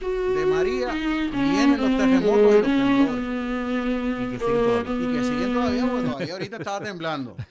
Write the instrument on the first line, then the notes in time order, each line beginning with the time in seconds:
viola
0.01 F#4
0.86 D#4
1.33 C#4
1.77 C4
2.20 G#3
2.63 C#4
3.07 B3
4.40 A#3
4.85 B3